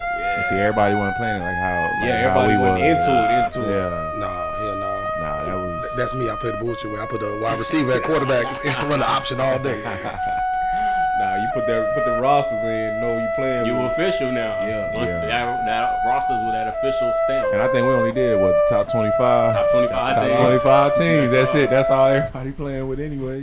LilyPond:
\new Staff \with { instrumentName = "flute" } { \time 4/4 \tempo 4 = 86 f''4 fis''4 gis''4 fis''4 | f''4 dis''2.~ | dis''4. cis''2~ cis''8~ | cis''2~ cis''8 fis''4.~ |
fis''8 dis''4 e''2~ e''8~ | e''2 fis''2 | e''4 c''4 d''4 e''4 | d''8 e''16 f''16 d''2 e''4 | }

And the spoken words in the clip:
Yeah, And see, everybody wasn't playing it like how, like Yeah, how everybody we went was. into it, into it. Yeah, No, hell no. nah, that was That's me. I play the bullshit where I put the wide receiver at quarterback and run the option all day. Nah, you put that put the rosters in, No, you playing. You with. official now. Yeah. Once Yeah. That, that rosters with that official stamp. And I think we only did what the top twenty five, Top 25 top teams. twenty five teams. That's That's, it. That's all everybody playing with anyway.